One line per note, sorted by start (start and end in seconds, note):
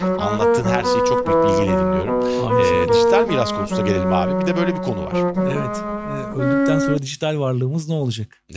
0.00 0.18 F#3
0.18 0.38 G#3
0.38 0.59 A#3
0.63 0.81 F#3
0.81 1.22 B3
1.24 1.65 E3
1.65 2.04 F#3
2.04 2.45 B2
2.47 2.86 B3
2.86 3.26 A#3
3.26 3.67 G#3
3.69 5.11 F#3
5.11 5.31 F3
5.35 5.53 F#3
5.53 6.35 G#3
6.37 6.97 C#4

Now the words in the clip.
anlattığın her şeyi çok büyük bilgiyle dinliyorum. Ee, dijital miras konusuna gelelim abi. Bir de böyle bir konu var. Evet. E, öldükten sonra dijital varlığımız ne olacak?